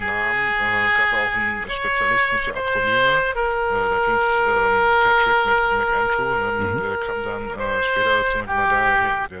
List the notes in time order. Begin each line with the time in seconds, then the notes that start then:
0.00 G#4
1.68 C#5
2.54 C5
3.35 A#4
7.58 C5
8.46 G4